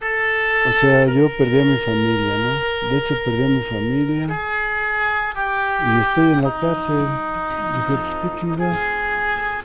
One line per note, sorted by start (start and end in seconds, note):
0.01 1.06 A4
1.06 4.28 A#4
4.28 5.35 G#4
5.35 6.42 G4
6.43 8.57 D#4
8.58 9.63 G#4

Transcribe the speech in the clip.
o sea, yo perdí a mi familia, ¿no? De hecho, perdí a mi familia, y estoy en la cárcel. Dije, pues qué chingada.